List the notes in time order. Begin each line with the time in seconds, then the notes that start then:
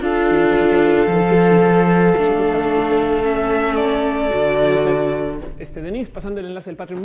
0.00 D4 F4 A4 F5
1.06 F3 A4
2.17 A3 D4
3.22 C#4 E5
3.75 D5
4.30 D3 F#4